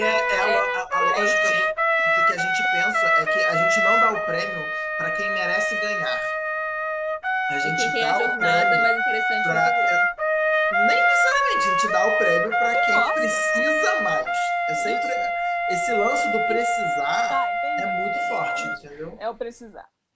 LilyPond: \new Staff \with { instrumentName = "trumpet" } { \time 4/4 \tempo 4 = 102 b'4. cis''8 dis''4 e''4 | fis''4 e''8 dis''8 e''4 dis''4~ | dis''1~ | dis''16 fis''2 f''4 fis''8.~ |
fis''16 f''4 dis''4 f''4 cis''8.~ | cis''16 dis''4 f''4 dis''4.~ dis''16~ | dis''16 f''2.~ f''8.~ | f''1 | }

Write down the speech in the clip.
é, é, a, a, a lógica do, do, que a gente pensa é que a gente não dá o prêmio para quem merece ganhar. A gente quem tem a jornada mais interessante pra, é, Nem necessariamente, a gente dá o prêmio para quem gosta, precisa não? mais. É sempre. Isso. Esse lance do precisar tá, é muito forte, entendeu? É o precisar.